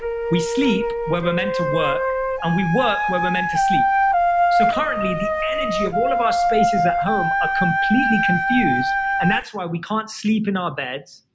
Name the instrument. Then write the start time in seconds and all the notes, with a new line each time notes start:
flute
0.00 A#4
1.21 C5
2.38 G#5
3.55 G5
4.13 F5
4.71 D#5
5.91 F5
7.04 G5